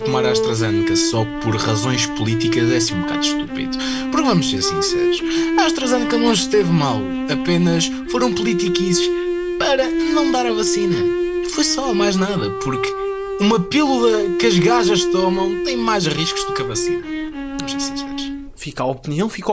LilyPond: \new Staff \with { instrumentName = "viola" } { \time 4/4 \tempo 4 = 104 a4 e'4 d'2 | e'4 d'4 c'2 | g'8 f'8 e'4 d'4 c'4~ | c'2 f'2~ |
f'4 e'4 f'2 | dis'8 f'8 g'2. | f'1 | g'4 f'8 dis'8 cis'2 | }